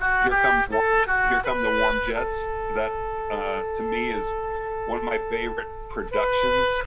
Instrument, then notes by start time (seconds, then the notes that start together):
oboe
0.00 F#4
0.30 G4
0.71 A4
1.07 F#4
1.44 B4
2.14 A4
6.11 B4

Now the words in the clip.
Here come the warm, here come the warm jets. That uh, to me is one of my favorite productions